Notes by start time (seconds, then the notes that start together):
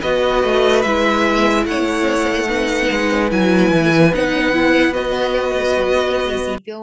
0.00 B3 F#4 B4 D#5
0.43 A3
0.82 G#3 E4 E5
1.65 A3 C#5 F#5
2.46 D#4 B4
2.90 G#3
3.29 F#3 E4 G#5
3.71 E3
4.14 B3 D#4 F#5
4.53 E4
4.92 F#4 D#5